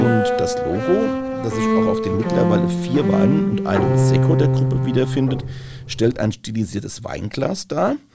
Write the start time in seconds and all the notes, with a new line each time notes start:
0.00 B3
0.75 C4
1.51 A3
2.23 F3
3.01 G3
3.78 C3